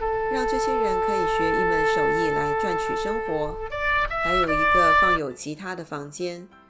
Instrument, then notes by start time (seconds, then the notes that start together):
oboe
0.00 A4
3.70 D5
4.09 E5
4.47 D5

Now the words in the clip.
让这些人可以学一门手艺来赚取生活。还有一个放有吉他的房间，